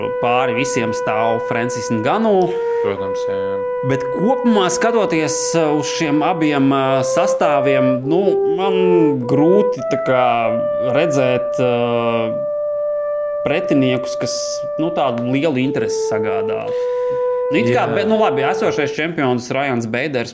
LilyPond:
\new Staff \with { instrumentName = "horn" } { \time 4/4 \tempo 4 = 101 b'1 | ais'4 b'2.~ | b'2.~ b'8 c''8~ | c''8 d''4 g'4 a'4 b'8~ |
b'8 e''4 d''2~ d''8~ | d''1~ | d''2~ d''16 a'4.~ a'16 | b'2 a'2 | }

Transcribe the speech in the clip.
pāri visiem stāv Francis Ganu. Protams, jā. Bet kopumā skatoties uz šiem abiem sastāviem, nu, man grūti kā, redzēt uh, pretiniekus, kas nu, tādu lielu interesi sagādātu. Nu, kā, bet, nu, labi, esošais čempions Rajans Beiders,